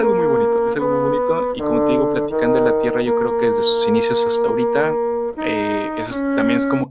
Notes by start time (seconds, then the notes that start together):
0.00 A#3
0.78 B3
1.57 D3
2.29 D#3
3.05 A#3
5.36 D#4
6.09 C#4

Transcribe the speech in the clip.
algo muy bonito, es algo muy bonito. Y como te digo, platicando de la Tierra, yo creo que desde sus inicios hasta ahorita, eh, eso también es como